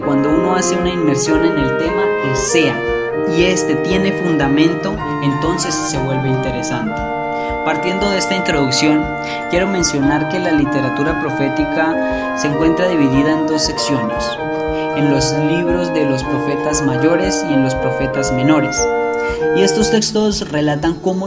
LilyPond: <<
  \new Staff \with { instrumentName = "trumpet" } { \time 4/4 \tempo 4 = 96 gis'2 ais'4 c''4 | d''4 dis''2. | ais''4 g''2 f''4~ | f''1 |
g''4 gis''4 g''4 gis''4 | ais''2~ ais''8 gis''8 g''4~ | g''4 gis''2 g''4~ | g''4 f''2 g''4 | }
  \new Staff \with { instrumentName = "horn" } { \time 4/4 dis'4 f'8 gis'4 ais'8 gis'8 g'8 | f'4 g'2. | ais'1~ | ais'1~ |
ais'2. dis''4~ | dis''2 d''4 ais'4~ | ais'4 c''4 ais'2 | c''2 ais'2 | }
  \new Staff \with { instrumentName = "trombone" } { \time 4/4 c'2 dis'2 | ais1 | f'4. dis'16 d'16 dis'4 d'4~ | d'1 |
dis'4 f'4 dis'4. f'8 | g'4 f'8 dis'8 f'4 dis'4~ | dis'2 f'4 dis'4~ | dis'2 d'4 ais4 | }
  \new Staff \with { instrumentName = "tuba" } { \time 4/4 gis8 g8 f4 g4 gis4 | ais4 dis2. | d4 dis8 f8 g8 dis8 ais4~ | ais1 |
dis'4 d'4 dis'8 d'8 c'4 | ais2. dis4 | dis'8 d'8 c'4 d'4 dis'8 d'8 | c'8 ais8 gis4 ais4 dis4 | }
>>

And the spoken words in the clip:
cuando uno hace una inmersión en el tema que sea y este tiene fundamento, entonces se vuelve interesante. Partiendo de esta introducción, quiero mencionar que la literatura profética se encuentra dividida en dos secciones en los libros de los profetas mayores y en los profetas menores. Y estos textos relatan cómo